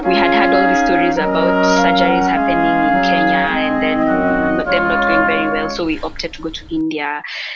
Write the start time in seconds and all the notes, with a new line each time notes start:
0.00 C#4 F4 G#4 F5
0.60 D#4
1.14 F#3 C#4 A#4 D#5
1.76 F5
2.05 F#5
2.33 G#3 G#4 F5
2.91 F#3
3.47 G#3 C4 D#5
4.06 F#2 F#4
4.63 C#3 G#3 F4 C#5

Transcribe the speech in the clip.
we had had all these stories about surgeries happening in kenya and then you know them not going very well. So we opted to go to india.